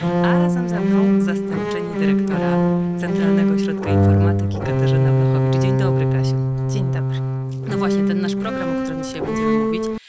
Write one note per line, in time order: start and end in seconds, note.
0.00 0.77 F3
0.77 1.54 G3
1.55 1.94 G#3
1.94 2.32 G3
2.32 3.07 F3
3.07 3.84 G3
3.84 4.61 G2
4.62 7.70 C3
7.70 8.43 G3
8.43 9.20 C4
9.26 9.98 A3